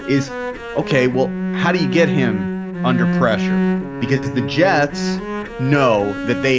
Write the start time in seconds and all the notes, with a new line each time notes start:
0.00 C#4
0.27 B3
0.56 A#3
0.81 G#3
1.12 F#3
2.73 F3
3.28 F#3
3.80 C#3
4.91 F#3
5.18 G#3
5.46 A#3
6.00 C#4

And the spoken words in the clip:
is okay. Well, how do you get him under pressure? Because the Jets know that they